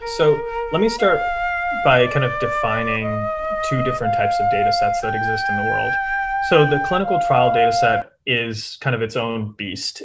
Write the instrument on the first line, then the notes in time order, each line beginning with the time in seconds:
flute
0.00 A#4
0.99 F5
1.98 D5
3.00 D#5
4.01 F5
5.00 G5
7.02 F5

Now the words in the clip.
So let me start by kind of defining two different types of data sets that exist in the world. So the clinical trial data set is kind of its own beast.